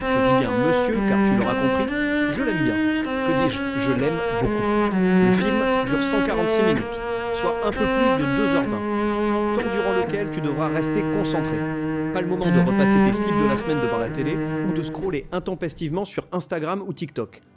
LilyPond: \new Staff \with { instrumentName = "cello" } { \time 4/4 \tempo 4 = 128 c'4 b4 g4 c'4 | d'4 dis'4. c'4 cis'8~ | cis'8 ais4 gis4 fis4 c'8~ | c'8 cis'4 a4 ais4.~ |
ais8 c'4 cis'4 gis4.~ | gis8 ais4 dis2~ dis8~ | dis2~ dis8 f8 g4 | gis4 ais4 dis2 | }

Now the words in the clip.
Je dis bien Monsieur car tu l'auras compris, je l'aime bien. Que dis-je Je l'aime beaucoup. Le film dure 146 minutes, soit un peu plus de 2h20. Temps durant lequel tu devras rester concentré. Pas le moment de repasser tes slips de la semaine devant la télé ou de scroller intempestivement sur Instagram ou TikTok.